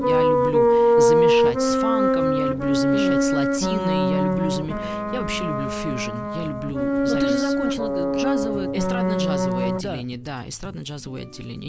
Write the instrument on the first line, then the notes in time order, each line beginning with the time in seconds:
bassoon
0.00 B3
0.51 A#3
1.52 C4
2.58 C#4
3.60 F#3
4.68 G#3
6.72 C#4
7.76 C#3
8.76 F#3